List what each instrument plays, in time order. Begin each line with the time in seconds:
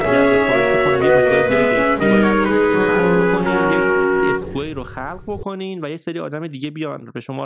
0.00 double bass C#4, viola G#4, clarinet C#5, trumpet E5
0.49 double bass A#3, viola F#4
1.00 double bass B3, clarinet B4, trumpet D#5
1.24 double bass A#3
1.49 double bass G#3, viola B3, trumpet E5
1.74 viola C#4
1.99 double bass G3, viola D#4, clarinet A#4, trumpet D#5
2.22 trumpet C#5
2.44 double bass G#3, clarinet G#4, trumpet B4
2.74 double bass F#3
2.95 double bass F3, viola C#4
3.43 double bass F#3, clarinet F#4, trumpet A#4